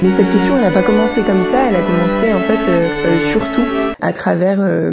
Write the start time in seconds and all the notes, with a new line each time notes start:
0.00 F#3 C#4 A#4 F#5
0.56 B3 D4 B4
1.16 A3 F#4
1.69 G3 B4 E5
2.26 A3 C#4 A4
2.81 D3 D4 F#5
3.37 A3 C#4 E5
3.69 G4